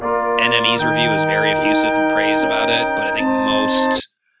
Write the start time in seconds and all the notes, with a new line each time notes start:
0.00 A#3 F4 A#4 D5
0.77 D#3 D#4 G5
1.61 D#4
2.39 C#4
3.17 C4 C5 A5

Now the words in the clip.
NME's review is very effusive in praise about it, but I think most